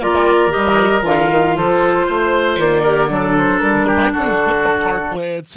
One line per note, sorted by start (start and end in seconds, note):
0.01 0.53 A#3
0.01 0.50 F4
0.01 1.56 A#4
0.01 0.52 D5
0.50 1.04 G3
0.50 1.01 G4
0.50 1.03 D#5
1.02 1.30 D3
1.02 2.83 F4
1.02 1.57 F5
1.30 1.55 D#3
1.55 2.07 F3
1.55 2.06 A4
1.55 2.59 C5
2.06 2.59 A3
2.06 2.82 C5
2.59 3.09 A#3
2.59 3.37 D5
2.82 3.08 G4
2.82 3.08 A#4
3.08 3.61 F#3
3.08 5.15 D4
3.08 3.87 A4
3.37 3.59 C5
3.59 4.13 G3
3.59 4.10 A#4
3.87 4.12 G4
4.12 5.16 D3
4.12 5.16 F#4
4.12 5.16 A4